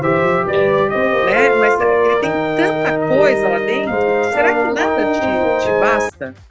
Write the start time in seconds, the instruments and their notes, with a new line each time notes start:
0.00 tuba E3, trombone G4, horn C5, trumpet E5
0.22 tuba F3
0.46 tuba G3, horn B4, trumpet D5
0.89 tuba C4, horn C5, trumpet D#5
1.12 tuba A#3
1.33 tuba A3, trombone F4, trumpet F5
1.79 tuba A#3, horn A#4, trumpet D5
2.21 tuba D#3, trombone D#4, trumpet G5
3.01 trumpet D#5
3.13 tuba G3
3.86 tuba G#3, horn C5, trumpet F5
4.31 tuba A#3, trombone D4, horn A#4
4.75 tuba D#4, trombone D#4, trumpet G5
4.95 tuba D4
5.21 tuba C4, horn C5
5.42 tuba A#3
5.64 tuba G#3, trumpet G#5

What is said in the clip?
É. Né? Mas ele tem tanta coisa lá dentro, será que nada te, te basta?